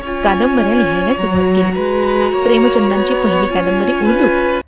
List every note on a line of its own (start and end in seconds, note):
0.00 1.17 C#4
0.00 1.19 F4
0.00 1.73 C#5
0.00 1.17 G#5
1.17 1.75 F#3
1.17 3.48 F#4
1.17 3.48 A#5
1.74 2.32 G#3
1.74 2.32 B4
2.32 2.90 A#3
2.32 4.04 C#5
2.93 3.50 B3
3.48 4.62 C#4
3.48 4.62 F4
3.48 4.62 G#5
4.04 4.62 B4